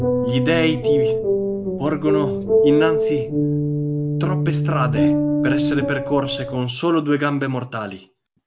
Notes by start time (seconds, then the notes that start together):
0.00 B3
0.82 A3
1.23 G3
1.63 F#3
2.04 G3
2.47 A3
3.28 D3
4.95 D4
5.79 C#4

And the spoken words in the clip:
Gli dei ti porgono innanzi troppe strade per essere percorse con solo due gambe mortali,